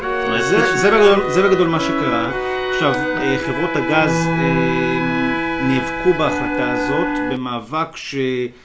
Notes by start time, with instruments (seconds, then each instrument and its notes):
0.00 double bass A#3, clarinet F#4, trumpet C#5, oboe F#5
0.56 double bass F#3
1.11 double bass B3, trumpet B4, oboe D#5
1.70 double bass C#4, clarinet E4, oboe E5
2.28 double bass D#4, clarinet F#4, oboe F#5
2.84 double bass B3, clarinet D#4
3.38 clarinet E4, double bass E4, oboe G#5
3.99 double bass E3
5.10 double bass E4
6.24 double bass B3, clarinet D4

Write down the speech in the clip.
זאת אומרת, זה, כש- זה, בגדול, זה בגדול מה שקרה. עכשיו, אה, חברות הגז אה, נאבקו בהחלטה הזאת במאבק ש...